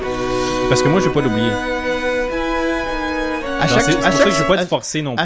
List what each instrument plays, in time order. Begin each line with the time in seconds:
0.00 cello B2, viola D#4, violin F#4 B4
1.15 cello B3, violin B4 F#5
2.29 cello E4, viola E4, violin G#5
2.86 cello A#3, viola D#4
3.41 viola C#4, violin C#5 F#5
4.01 violin E5